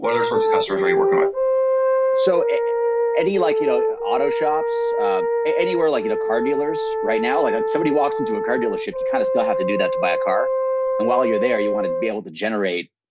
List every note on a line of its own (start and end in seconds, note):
0.02 0.32 A#4
0.32 0.65 A4
0.68 1.33 G4
1.33 2.31 C5
2.31 3.30 A#4
3.33 3.97 A4
3.97 5.92 A#4
5.92 8.89 A4
8.92 12.17 C5